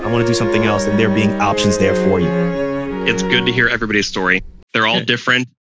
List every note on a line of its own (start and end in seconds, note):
0.00 0.39 A#3
0.00 0.72 F4
0.00 1.47 A#4
0.00 1.47 C#5
0.40 0.72 G#3
0.72 1.45 G3
0.72 2.17 D#4
1.47 1.80 G#3
1.47 3.26 G#4
1.47 2.19 C5
1.80 2.16 F#3
2.18 2.53 F3
2.18 3.62 C#4
2.18 2.90 C#5
2.53 2.89 C#3
2.90 3.62 F#3
2.90 3.62 A#4
3.26 3.62 F#4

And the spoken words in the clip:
I want to do something else. And there being options there for you it's good to hear everybody's story. They're all different